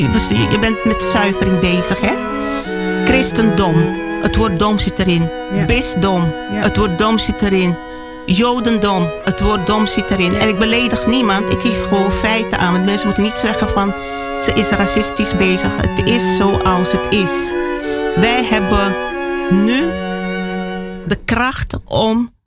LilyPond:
<<
  \new Staff \with { instrumentName = "violin" } { \time 4/4 \tempo 4 = 91 fis''4 cis''4 dis''4 e''4 | fis''4 gis''2 fis''4~ | fis''1~ | fis''4 dis''4 fis''4. e''8 |
dis''4 cis''2 fis''4~ | fis''4 f''2 fis''4 | a''4 gis''2 fis''4 | gis''2 fis''2 | }
  \new Staff \with { instrumentName = "violin" } { \time 4/4 ais'8 b'8 cis''8 ais'8 b'2 | a'4 gis'8 a'8 b'2~ | b'1~ | b'2 cis''8 b'8 cis''4~ |
cis''8 b'4. ais'4 b'8 cis''8 | d''4 cis''2.~ | cis''4 d''4 cis''8 b'8 a'4 | d''4 cis''2. | }
  \new Staff \with { instrumentName = "viola" } { \time 4/4 cis'4 fis'2 b8 cis'8 | dis'4 e'2 dis'4~ | dis'1~ | dis'4 gis'4 fis'2~ |
fis'1 | b'8 a'8 gis'2 cis'4 | fis'2 f'4 fis'4~ | fis'4 f'4 ais'2 | }
  \new Staff \with { instrumentName = "cello" } { \time 4/4 fis8 gis8 ais8 fis8 b8 a8 gis4 | fis4 e8 fis8 gis8 a8 b4~ | b1~ | b2 ais2 |
b4 fis2 d'4 | b4 cis'2 a8 gis8 | fis4 b4 cis'8 d'4 cis'8 | b4 cis'4 fis2 | }
>>